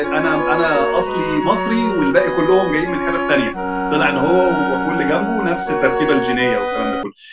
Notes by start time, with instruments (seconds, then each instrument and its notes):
0.00 bassoon C#4, clarinet F4, oboe C#5, flute G#5
0.35 bassoon B3
0.68 bassoon A#3, clarinet F#4, flute A#5
1.05 bassoon G#3, oboe B4
1.41 bassoon F#3, oboe C#5
1.80 oboe A#4
2.12 bassoon B3, oboe D#5, flute G#5
2.82 bassoon C#4, clarinet F4, oboe C#5
3.52 bassoon F#3, clarinet C#4, oboe A#4, flute F#5
5.64 bassoon A#3, clarinet F#4, oboe C#5
6.35 bassoon B3, clarinet B4, oboe D#5
6.71 bassoon C#4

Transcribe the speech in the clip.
أنا أنا أصلي مصري والباقي كلهم جايين من حتة ثانية طلع إن هو وأخوه اللي جنبه نفس التركيبه الجينية والكلام ده كله.